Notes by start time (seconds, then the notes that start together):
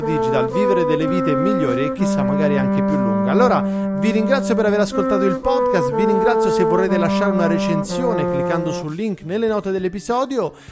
0.00 A3
0.50 B3
0.98 C4
1.97 G3
4.90 C4
5.42 B3
5.90 A3
6.86 G3
7.88 F3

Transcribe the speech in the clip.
digital, vivere delle vite migliori e chissà magari anche più lunghe. Allora vi ringrazio per aver ascoltato il podcast, vi ringrazio se vorrete lasciare una recensione cliccando sul link nelle note dell'episodio